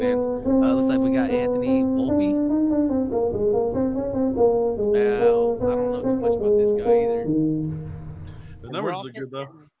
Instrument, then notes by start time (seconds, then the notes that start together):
tuba
0.00 B3
0.44 C4
1.28 B3
1.66 C4
2.08 D4
2.49 D#4
2.70 D4
2.89 C4
3.11 A#3
3.32 G#3
3.53 A#3
3.73 C4
3.94 C#4
4.13 C4
4.36 A#3
4.77 G#3
5.18 A#3
5.60 B3
6.03 C4
6.22 A#3
6.39 G#3
6.85 A#3
7.24 D#3